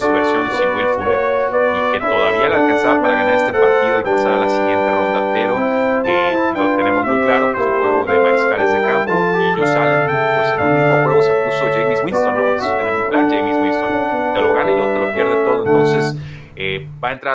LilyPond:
<<
  \new Staff \with { instrumentName = "trumpet" } { \time 4/4 \tempo 4 = 119 d''2 cis''4 d''4 | e''4 fis''4 g''4 fis''4 | g''1 | a''4 g''8 f''8 e''4 c''4 |
f''4 g''4 a''4 f''4 | g''4 f''4 e''2 | d''4 e''4 fis''2~ | fis''4 e''2 fis''4 | }
  \new Staff \with { instrumentName = "horn" } { \time 4/4 a'4 b'4 cis''4 b'4 | a'2 b'4 c''4 | b'2. c''4~ | c''4 b'4 c''4 g'4 |
c''4 ais'4 a'4 d''4 | e''4 d''4 cis''2 | b'4 a'2. | b'2 a'2 | }
  \new Staff \with { instrumentName = "trombone" } { \time 4/4 fis'1 | e'4 d'2 a'4 | d'2. e'4 | f'8 e'8 f'4 g'4 e'8 d'8 |
c'4 d'8 e'8 f'8 g'8 a'4~ | a'1 | fis'8 g'8 fis'8 e'8 d'2~ | d'2 cis'4 a4 | }
  \new Staff \with { instrumentName = "tuba" } { \time 4/4 d'4 b4 ais4 b4 | cis'4 d'4 b4 a4 | g2. c'4 | f'8 e'8 d'4 c'4 ais4 |
a4 g4 f4 d4 | cis4 d4 a2 | b4 cis'4 d'4. cis'8 | b8 a8 g4 a4 d4 | }
>>